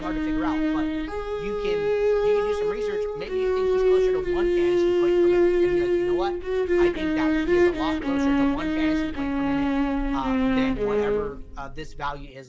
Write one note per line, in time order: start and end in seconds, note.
0.00 1.08 D#4
1.08 3.26 G#4
3.28 4.23 F#4
4.23 6.41 F4
6.42 6.67 F#4
6.67 6.94 F4
6.95 7.47 D#4
7.47 7.73 F4
7.73 8.00 D#4
8.03 8.57 C#4
8.57 9.11 D#4
9.15 10.22 C#4
10.22 10.76 C4
10.76 11.31 G#3